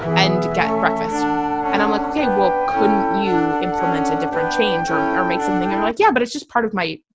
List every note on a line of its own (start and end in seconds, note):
0.00 0.55 E3
0.00 0.57 B3
0.00 0.55 G#4
0.00 1.07 E5
0.55 1.08 A3
0.55 1.09 C#4
0.55 2.17 A4
1.09 2.70 D4
1.09 1.63 D4
1.09 2.17 F#5
1.63 2.16 C#4
2.17 2.70 B3
2.17 2.71 B4
2.17 3.24 G5
2.70 3.23 C#4
2.70 3.23 E4
2.70 4.30 A4
3.23 3.77 D4
3.23 4.86 D4
3.23 4.31 F#5
3.79 4.32 C#4
4.30 4.85 B3
4.30 4.84 B4
4.30 5.37 G5
4.85 5.37 C#4
4.85 5.39 E4
4.85 5.91 A4
5.37 5.91 D4
5.37 5.66 D4
5.37 5.64 F#5
5.64 5.91 E4
5.64 5.91 G5